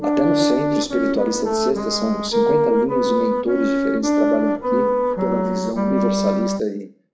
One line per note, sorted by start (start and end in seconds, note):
0.00 0.86 D4
0.89 1.16 C#4
1.16 1.43 B3
1.43 1.72 A3
1.74 2.30 G#3
2.30 2.87 A#3
2.87 3.44 B3
3.45 4.01 C#4
4.01 4.58 D4
4.61 5.16 B3
5.16 5.73 F#3
5.75 6.60 G3